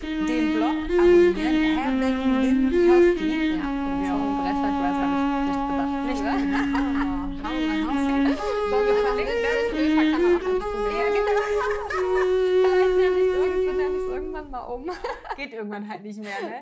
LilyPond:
\new Staff \with { instrumentName = "viola" } { \time 4/4 \tempo 4 = 133 dis'2 f'4 dis'4 | c'2 f'4 dis'4 | cis'1~ | cis'1~ |
cis'8 dis'4 cis'4 gis'4.~ | gis'8 ais'4 dis'4 f'8 fis'8 gis'8~ | gis'2~ gis'8 fis'4.~ | fis'1 | }